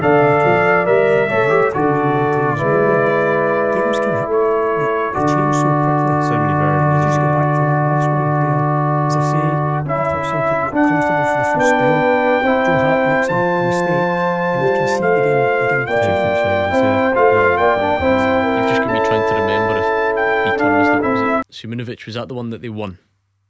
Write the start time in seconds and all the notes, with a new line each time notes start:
0.00 D3 A4 D5 F5
0.44 F3
0.85 G3 A#4 E5
1.28 A3 A4 C#5
1.49 G4
1.72 D3 F#4 A4 D5
2.57 G#3 E4 B4
4.26 A3 A4 C#5
5.13 D3 F#4 D5
9.85 C#4 E4 E5
10.72 D4 F#5
11.54 B3 B4 G5
12.42 C4 E4 C5
13.28 F3 F4 A5
14.59 G3
15.01 A3 F5
15.86 A#3 D5 G5
16.69 C4 E4 C5
17.14 A3 F4 F5
17.57 A#3 D5 G5
17.78 D4
18.00 C4 E4 C5
18.43 A#4
18.86 C#4 A4 A5
20.16 G5
20.56 D4 F5
21.00 C4 E4 E5